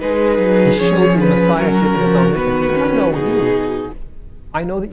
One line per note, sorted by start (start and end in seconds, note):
0.00 0.38 G#3
0.00 0.78 D#4
0.00 1.56 G#4
0.00 0.78 B4
0.38 0.77 F#3
0.78 1.55 F3
0.78 2.34 C#4
0.78 1.17 C#5
1.20 1.56 B4
1.55 1.94 F#3
1.55 3.90 F#4
1.55 2.34 A#4
1.95 2.34 F3
2.34 3.08 D#3
2.34 2.73 B3
2.34 3.12 B4
2.73 3.12 C#4
3.08 3.86 B2
3.08 3.91 D#4
3.14 3.92 G#4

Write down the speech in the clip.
He shows his messiahship and his omniscience. He says, I know you. I know that